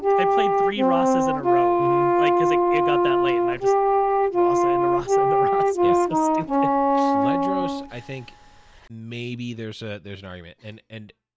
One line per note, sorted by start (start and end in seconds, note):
0.00 0.71 G4
0.73 1.41 C4
1.41 3.55 F4
3.59 4.30 G4
4.30 5.01 F4
5.05 5.73 G4
5.73 6.07 F4
6.07 6.43 D#4
6.44 7.87 C#4